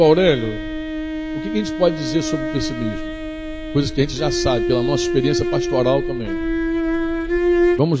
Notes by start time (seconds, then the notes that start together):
0.00 D#4
4.17 F4
6.25 E4
7.28 F4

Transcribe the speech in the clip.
Aurélio, o que, a gente pode dizer sobre o pessimismo? Coisas que a gente já sabe, pela nossa experiência pastoral também. Vamos